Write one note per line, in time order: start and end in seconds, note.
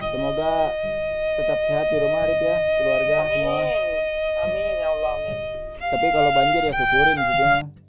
0.00 5.77 D#5
5.80 6.71 F5
6.71 7.17 G5
7.17 7.62 F5